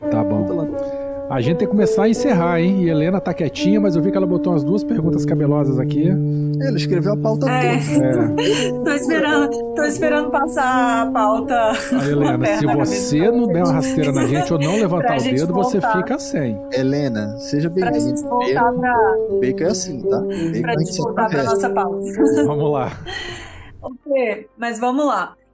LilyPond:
\new Staff \with { instrumentName = "tuba" } { \time 4/4 \tempo 4 = 84 d'4 cis'4 b8 a8 b4 | cis'4 d'2 d4~ | d2. d'4 | b4 ais4 b4 c'4 |
cis'4 dis'4 b8 ais8 c'4 | cis'1~ | cis'4 d'8 cis'8 b8 a8 g8 fis8 | g8 e8 fis4 g4 a4 | }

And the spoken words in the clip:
Tá bom. Puta lan- a gente tem que começar a encerrar, hein? E Helena tá quietinha, mas eu vi que ela botou umas duas perguntas cabelosas aqui. É, ele escreveu a pauta É. toda. É. Tô esperando, tô esperando passar a pauta. A Helena, se você pra não der uma rasteira na gente ou não levantar Pra o dedo, você voltar. fica sem. Helena, seja Pra bem-vindo. gente voltar pra, Bacon é assim, tá? Bacon pra a gente voltar pra nossa pauta. Vamos lá. Ok, mas vamos lá.